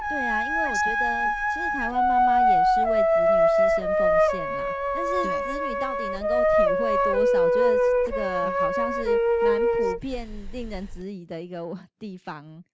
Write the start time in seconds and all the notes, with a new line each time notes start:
0.00 G#5
1.92 F#5
2.84 E5
3.81 D#5
4.28 C#5
6.20 D#5
6.66 C#5
7.13 B4
8.10 C#5
9.05 A#4